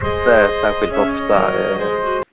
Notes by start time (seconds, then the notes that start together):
0.00 G#3 G#4 C5 D#5
0.89 C#4 C#5 E5
1.10 D#5
1.33 F#3 A#4
1.77 G#3 G#4 C5
2.02 F#4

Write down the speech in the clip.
inte särskilt ofta eh,